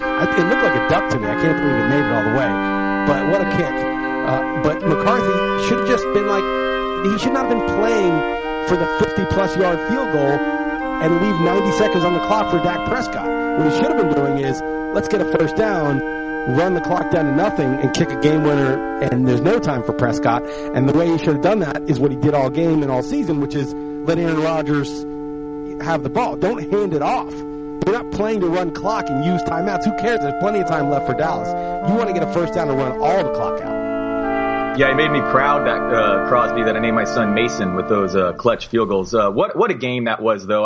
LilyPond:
<<
  \new Staff \with { instrumentName = "flute" } { \time 4/4 \tempo 4 = 50 c''2 b'4 c''4 | d''4 dis''4 f''4 g''4~ | g''2 f''2 | g''1 |
fis''1~ | fis''1 | f''2. e''8 d''8 | e''4 d''2. | }
  \new Staff \with { instrumentName = "oboe" } { \time 4/4 g'4 gis'4 g'2 | b'4 c''4 ais'2~ | ais'4 c''2 ais'4~ | ais'2. a'4~ |
a'1~ | a'1~ | a'1~ | a'8 g'8 f'2. | }
  \new Staff \with { instrumentName = "clarinet" } { \time 4/4 dis'4 d'2 dis'4 | g'2 f'4 dis'4~ | dis'2. d'4 | dis'2. e'4 |
d'1~ | d'1~ | d'1 | cis'4 a2. | }
  \new Staff \with { instrumentName = "bassoon" } { \time 4/4 c'4 f4 g4 c4 | g4 c'4 d'4 dis'4~ | dis'8 d'8 c'8 ais8 gis4 ais4 | dis2 d'4 cis'4 |
d'2 d2~ | d1~ | d4. e8 f8 g8 a4 | a,4 d2. | }
>>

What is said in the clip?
I, it looked like a duck to me. I can't believe it made it all the way. But what a yeah. kick. Uh, but McCarthy should have just been like, he should not have been playing for the 50 plus yard field goal and leave 90 seconds on the clock for Dak Prescott. What he should have been doing is, let's get a first down run the clock down to nothing and kick a game winner, and there's no time for Prescott. And the way he should have done that is what he did all game and all season, which is let Aaron Rodgers have the ball. Don't hand it off. You're not playing to run clock and use timeouts. Who cares? There's plenty of time left for Dallas. You want to get a first down and run all the clock out. Yeah, it made me proud that uh, Crosby that I named my son Mason with those uh, clutch field goals. Uh, what what a game that was, though.